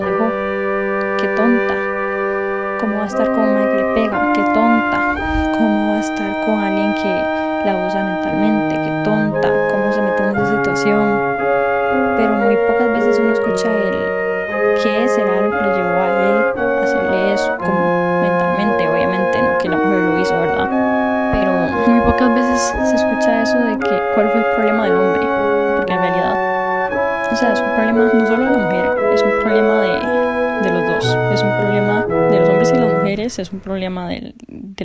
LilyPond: <<
  \new Staff \with { instrumentName = "trumpet" } { \time 4/4 \tempo 4 = 58 d''2. dis''4 | f''4 g''2.~ | g''4 gis''4 f''2~ | f''4 dis''2 f''4 |
fis''4 gis''2 fis''4 | gis''2. f''4 | fis''4 a''4 gis''4 fis''4 | e''8 fis''8 gis''4 fis''4 e''4 | }
  \new Staff \with { instrumentName = "horn" } { \time 4/4 b'2. c''4 | ais'1~ | ais'4 c''4 gis'4 cis''4~ | cis''2 c''4 cis''8 c''8 |
cis''4 c''4 cis''8 c''8 ais'4 | dis''4 cis''4 dis''4 cis''4~ | cis''2.~ cis''8 b'8~ | b'8 cis''8 b'8 a'4 gis'4. | }
  \new Staff \with { instrumentName = "trombone" } { \time 4/4 g'1 | f'4 dis'2.~ | dis'2 cis'4 gis'4 | ais'2 gis'2 |
cis'8 dis'8 f'2 fis'4~ | fis'4 f'4 dis'4 gis'4 | cis'4 fis'4 e'4. dis'8 | e'2 dis'4 b4 | }
  \new Staff \with { instrumentName = "tuba" } { \time 4/4 g2. c'4 | d'4 dis'2. | dis4 gis4 cis4 cis'8 c'8 | ais8 gis8 fis4 gis4 cis'4 |
ais4 f4 ais4 dis'8 cis'8 | c'4 ais4 c'4 cis'4 | a8 gis8 fis4 cis'8 b8 a8 b8 | gis8 a8 b4 b,4 e4 | }
>>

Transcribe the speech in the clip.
dejó? Qué tonta. ¿Cómo va a estar con un que le pega? Qué tonta. ¿Cómo va a estar con alguien que la usa mentalmente? Qué tonta. ¿Cómo se metió en esa situación? Pero muy pocas veces uno escucha el qué será lo que le llevó a él a hacerle eso, como mentalmente, obviamente, no que la mujer lo hizo, ¿verdad? Pero muy pocas veces se escucha eso de que cuál fue el problema del hombre, porque en realidad, o sea, es un problema no solo de la mujer, es un problema de, de los dos, es un problema de los hombres y las mujeres, es un problema de